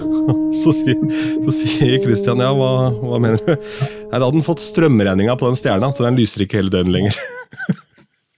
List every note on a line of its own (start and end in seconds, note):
0.00 1.87 D#4
1.87 2.83 G3
2.84 5.67 G#3
5.67 6.14 C#4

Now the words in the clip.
Så sier, så sier Christian ja, hva, hva mener du? Nei, Da hadde han fått strømregninga på den stjerna, så den lyser ikke hele døgnet lenger.